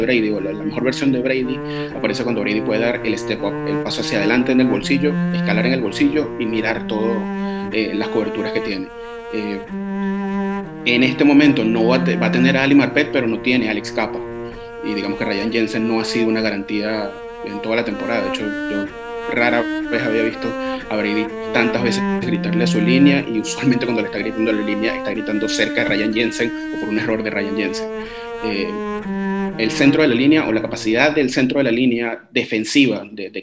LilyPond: \new Staff \with { instrumentName = "cello" } { \time 4/4 \tempo 4 = 62 dis4. d8 c4 ais,8 d8 | dis8 c8 f4 ais,4 g4 | a4 ais4 g4 dis4 | f4 ais,2 ais4 |
a4 ais4. c'8 d'8 ais8 | dis'8 d'8 c'8 ais8 a8 g8 f4 | ais4 c'4 d'4 dis'4 | a4 ais8 gis8 g8 dis8 ais,4 | }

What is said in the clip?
Brady o la, mejor versión de Brady aparece cuando Brady puede dar el step up, el paso hacia adelante en el bolsillo, escalar en el bolsillo y mirar todas eh, las coberturas que tiene. Eh, en este momento no va a, tener a Ali Marpet, pero no tiene a Alex Capa. Y digamos que Ryan Jensen no ha sido una garantía en toda la temporada. De hecho, yo rara había visto a Brady tantas veces gritarle a su línea y usualmente cuando le está gritando a la línea está gritando cerca de Ryan Jensen o por un error de Ryan Jensen. Eh, el centro de la línea o la capacidad del centro de la línea defensiva de,